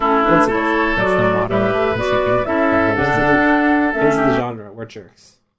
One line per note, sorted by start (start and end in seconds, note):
0.00 0.96 A3
0.00 0.23 C#4
0.00 0.47 E4
0.00 0.24 A4
0.23 0.48 D4
0.23 0.50 B4
0.47 0.97 E4
0.47 1.45 A4
0.47 0.98 C#5
0.96 1.45 F#3
0.96 1.46 F#4
0.96 1.47 D5
1.46 1.73 G3
1.46 1.95 G4
1.46 2.47 B4
1.46 1.98 E5
1.73 1.95 A3
1.95 2.45 B3
1.95 2.44 F#4
1.95 2.45 D5
2.44 2.95 C#4
2.44 2.93 E4
2.44 4.16 A4
2.44 2.94 E5
2.95 3.94 D4
2.95 3.93 D4
2.95 3.93 F#5
3.93 4.41 A3
3.93 4.41 C#4
3.93 4.41 E5
4.16 4.41 G4